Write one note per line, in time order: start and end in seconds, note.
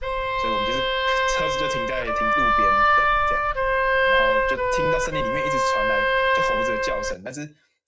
0.01 2.05 C5
2.05 3.55 D5
3.55 4.56 C5
4.57 5.08 B4
5.11 7.14 C5